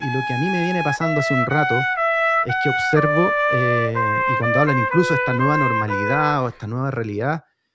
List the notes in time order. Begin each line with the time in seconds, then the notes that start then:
0.00 G#5
1.00 E5
1.49 F#5
1.96 E5
2.48 F#5
2.95 D5
3.94 C5
4.41 D5
4.66 C5
4.90 B4
5.38 C5
5.88 B4